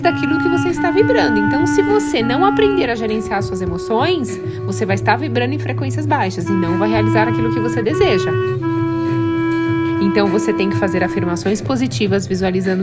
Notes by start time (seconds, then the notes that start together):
0.00 C#4
0.73 D4
2.17 C#4
2.87 F#4
6.43 E4
7.89 F#4
8.59 E4